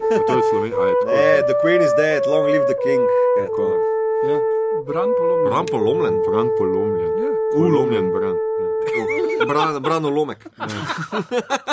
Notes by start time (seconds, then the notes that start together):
0.00 A4
0.71 B4
1.05 C#5
1.39 D5
2.09 C#5
2.77 B4
3.45 A4
4.86 B4
5.56 A4